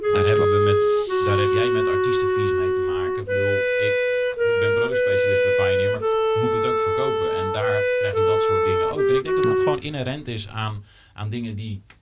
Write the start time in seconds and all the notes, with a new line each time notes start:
0.00 G#4
1.06 F#4
3.27 B4
4.36 A#4
4.90 B4
5.99 A4
7.58 B4
8.13 A4
8.95 G4
9.23 F#4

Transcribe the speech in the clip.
Daar, hebben we met, daar heb jij met artiestenfees mee te maken. Ik bedoel, ik ben productspecialist bij Pioneer, maar ik moet het ook verkopen. En daar krijg je dat soort dingen ook. En ik denk dat dat gewoon inherent is aan, aan dingen die